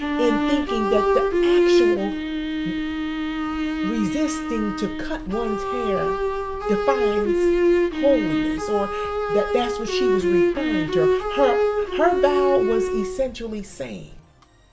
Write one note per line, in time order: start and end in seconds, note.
0.00 0.66 D4
0.67 1.32 G4
1.32 1.97 F4
1.97 5.26 D#4
5.31 6.61 G4
6.61 7.25 G#4
7.25 7.91 F4
7.91 8.57 D#4
8.57 9.88 G#4
9.88 10.20 F#4
10.21 10.54 F4
10.57 10.88 D#4
10.88 11.20 F#4
11.20 11.86 G#4
11.87 13.19 F#4